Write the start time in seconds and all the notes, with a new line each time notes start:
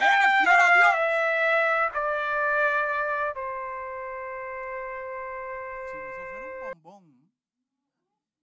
0.00 G5
0.46 F5
0.92 E5
1.94 D5
3.35 C5